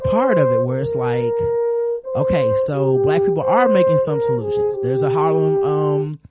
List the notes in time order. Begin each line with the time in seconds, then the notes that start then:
0.00 C5
0.68 A#4
2.03 C5
2.72 G4
3.39 C5
4.07 A#4
4.40 G#4
4.73 G4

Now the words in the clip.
part of it where it's like okay so black people are making some solutions. There's a harlem um